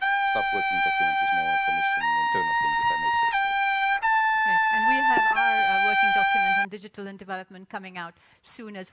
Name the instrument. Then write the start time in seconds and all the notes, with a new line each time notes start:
trumpet
0.00 G5
2.00 A#5
3.32 G5
4.02 A5
5.35 G5